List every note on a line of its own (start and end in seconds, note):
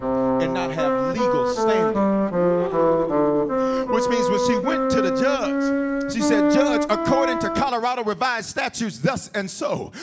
0.00 0.75 C3
0.76 1.14 C4
1.16 1.55 B3
1.55 1.93 A3
1.93 2.30 G3
2.30 2.69 F3
2.70 3.07 E3
3.07 3.46 D3
3.48 3.85 C4
3.85 4.62 B3
4.62 5.38 C4
5.38 6.15 C#4
6.18 6.88 D4
6.88 7.65 E4